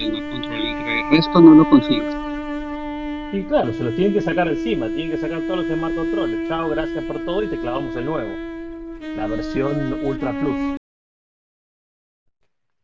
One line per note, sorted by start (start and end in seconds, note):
0.00 3.60 D4
3.62 9.00 E4
9.00 10.19 D#4
10.19 10.77 C#4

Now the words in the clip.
Smart Control el resto no lo consigues. Y claro, se los tienen que sacar encima, tienen que sacar todos los Smart Controllers. Chao, gracias por todo y te clavamos el nuevo. La versión Ultra Plus.